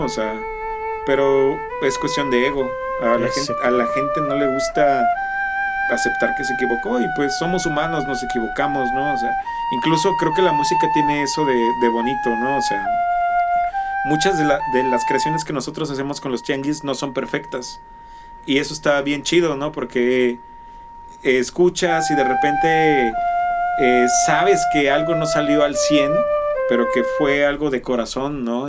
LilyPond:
\new Staff \with { instrumentName = "flute" } { \time 4/4 \tempo 4 = 70 a'2 b'4 c''4 | d''4 e''8 f''8 g''2 | fis''2 g''4 ais''4 | a''4 ais''4 gis''4 f''4 |
g''4 a''4 ais''2~ | ais''1~ | ais''4. g''4. f''4~ | f''4 e''4 d''4 c''4 | }